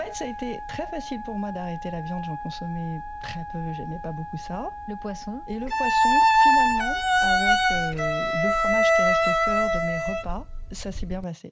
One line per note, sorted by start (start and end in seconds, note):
0.00 5.66 G#5
5.70 6.79 A5
6.79 7.92 F#5
7.97 10.23 E5